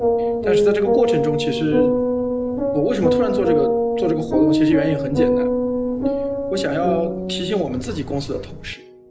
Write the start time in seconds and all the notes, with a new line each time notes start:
0.00 A#3
0.42 G#3
0.85 A#3
1.71 B3
2.57 C#4
3.02 B3
3.44 A#3
4.31 D#4
4.71 C#4
5.14 B3
6.02 C#4
6.83 F#3